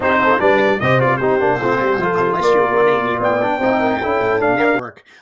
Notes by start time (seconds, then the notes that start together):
0.00 C4 D#4 G4 C5
0.23 A4
0.39 G3 D4 B4 D5
0.79 C3 G4 C5 D#5
0.99 F4 D5
1.17 C4 D#4 G4 C5
1.40 A#3 D4
1.60 A3 C4 F4
1.80 G3 G4
1.98 F3 F4 A4
2.39 A#3 A#4 D5
3.19 B3 D5 G5
3.42 D4
3.58 C4 D#4 C5
3.80 A#4
4.01 C#4 E4 A4
4.40 D4 F5
4.58 A#4 D5